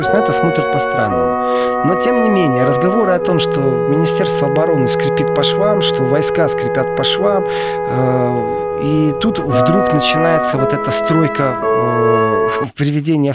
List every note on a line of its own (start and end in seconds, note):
0.00 1.08 A#3
0.00 3.16 F#4
0.00 1.05 C#5
0.00 1.06 F#5
1.09 3.17 B3
1.09 11.61 B4
1.09 3.19 D#5
3.17 9.49 E3
3.17 9.48 G#4
3.17 9.50 E5
9.48 10.53 B3
9.48 10.53 F#4
9.48 10.56 D#5
10.53 11.59 G#3
10.53 12.64 E4
10.53 11.61 E5
11.61 12.64 A3
11.61 12.64 A4
11.61 12.64 C#5